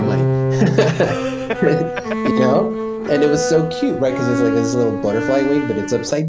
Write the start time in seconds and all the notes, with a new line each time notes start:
0.00 C3
1.03 C4
1.53 B3
2.04 A3
3.07 B3
4.06 C#4
5.07 D4